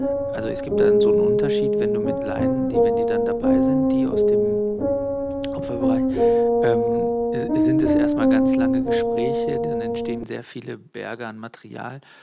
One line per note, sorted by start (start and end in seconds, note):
0.00 0.68 C#4
0.70 2.04 G#3
2.04 2.38 C#4
2.38 2.72 C4
2.73 3.42 A#3
3.42 4.10 C4
4.10 4.78 G#3
4.80 5.80 C#4
5.80 6.14 C4
6.17 7.49 A#3
7.49 7.83 D#4
7.85 8.18 D4
8.18 8.85 C4
8.85 10.22 A#3